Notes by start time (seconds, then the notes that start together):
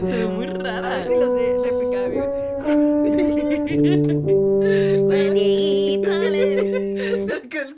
0.00 F#3
1.05 B3
2.14 C#4
2.63 D4
3.69 D3
4.24 G3